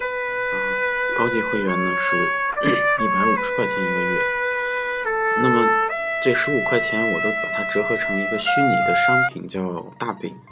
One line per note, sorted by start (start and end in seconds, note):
0.00 1.67 B4
1.67 2.51 C#5
2.55 2.98 D5
2.98 3.36 C#5
3.36 5.05 B4
5.05 5.89 A4
5.89 8.42 E5
8.45 9.29 F5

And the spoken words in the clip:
啊，高级会员呢是一百五十块钱一个月。那么这十五块钱我都把它折合成一个虚拟的商品，叫大饼。